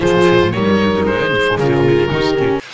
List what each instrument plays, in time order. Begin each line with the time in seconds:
0.00 double bass F3, viola F4, horn G#4, oboe C5
0.51 double bass G3, viola D#4, horn A#4, oboe C#5
1.05 double bass G#3, oboe C5
1.30 horn G#4
1.57 double bass C#3, viola F4, oboe A#4
2.09 double bass D#3, viola D#4, horn G4
2.38 viola C#4